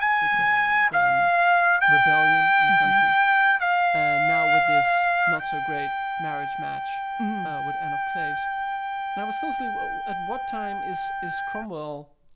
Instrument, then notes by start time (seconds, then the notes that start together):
trumpet
0.00 G#5
0.92 F5
1.80 G5
3.59 F5
5.38 G5